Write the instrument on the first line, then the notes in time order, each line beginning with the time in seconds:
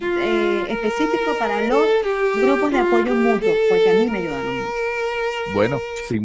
violin
0.00 F4
0.68 A#4
1.70 A4
2.03 G4
2.71 F4
3.07 G4
3.41 A4
4.06 A#4